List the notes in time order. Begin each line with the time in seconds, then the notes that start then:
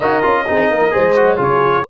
0.00 D#4 F#4 A#4 D#5
0.22 C#4 F4
0.47 C4 D#4 G#4
0.70 A#3 A#4
0.91 G#3 G#4 C5
1.15 F#4
1.36 C#3 F4 G#4 C#5